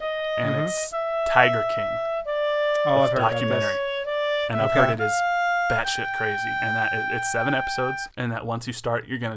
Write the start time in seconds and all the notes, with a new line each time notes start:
0.00 D#5
0.91 E5
2.25 D5
3.15 C#5
4.05 D5
4.51 E5
4.98 F5
5.82 G5